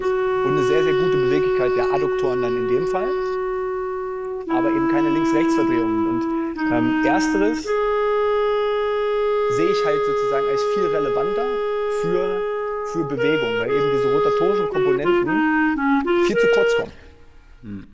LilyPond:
\new Staff \with { instrumentName = "clarinet" } { \time 4/4 \tempo 4 = 114 fis'1~ | fis'1~ | fis'8 e'2.~ e'8~ | e'8 dis'2 gis'4.~ |
gis'1~ | gis'1~ | gis'4 ais'4 gis'2 | fis'8 f'8 dis'4 cis'8 f'8 ais'4 | }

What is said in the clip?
und eine sehr, sehr gute Beweglichkeit der Adduktoren dann in dem Fall, aber eben keine Links-Rechts-Verdrehungen. Und ähm, ersteres sehe ich halt sozusagen als viel relevanter für, für Bewegung, weil eben diese rotatorischen Komponenten viel zu kurz kommen. Hm.